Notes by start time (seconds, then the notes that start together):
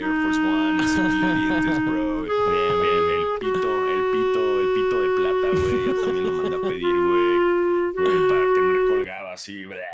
0.00 D#4
2.25 G#4
3.40 F#4
6.80 F4
7.93 F#4